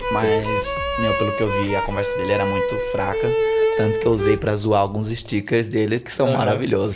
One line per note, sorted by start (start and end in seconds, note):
0.00 0.21 B4
0.21 0.42 A4
0.44 0.63 B4
0.63 1.45 C#5
1.45 1.66 B4
1.67 1.88 A#4
1.89 3.10 B4
3.10 4.14 A4
4.18 4.38 G4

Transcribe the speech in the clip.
Mas, meu, pelo que eu vi, a conversa dele era muito fraca. Tanto que eu usei pra zoar alguns stickers dele que são Aham, maravilhosos.